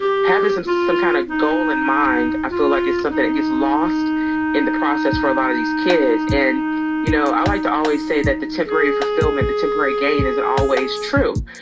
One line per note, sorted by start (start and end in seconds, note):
0.00 0.60 G4
0.65 1.26 F4
1.26 2.48 D#4
2.48 3.07 F4
3.07 8.63 D#4
8.65 11.13 G#4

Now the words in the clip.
Having some some kind of goal in mind, I feel like it's something that gets lost in the process for a lot of these kids. And you know, I like to always say that the temporary fulfillment, the temporary gain, isn't always true.